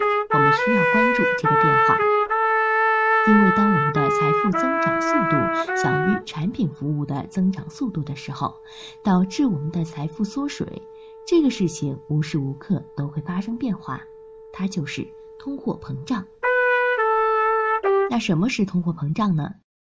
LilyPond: \new Staff \with { instrumentName = "trumpet" } { \time 4/4 \tempo 4 = 106 gis'8 a'8 b'4. a'4 gis'8 | a'2. gis'4 | e'2 fis'4 a'4~ | a'1~ |
a'1~ | a'1~ | a'1~ | a'4 b'4 a'4. g'8 | }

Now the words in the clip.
我们需要关注这个变化。因为当我们的财富增长速度小于产品服务的增长速度的时候，导致我们的财富缩水，这个事情无时无刻都会发生变化，它就是通货膨胀。那什么是通货膨胀呢？